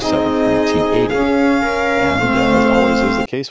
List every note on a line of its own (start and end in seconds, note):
0.00 1.10 C4
0.00 1.09 D#4
0.00 1.61 G#4
0.00 1.08 D#5
1.08 2.19 C#4
1.08 3.26 F5
1.61 2.15 A#4
2.19 3.26 A3
2.19 3.26 C4
2.19 3.26 C5